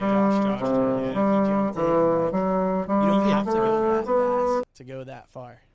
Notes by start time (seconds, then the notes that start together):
0.00 G3
0.58 C3
1.14 G3
1.75 E3
2.31 F#3
2.87 G3
3.45 A3
4.05 B3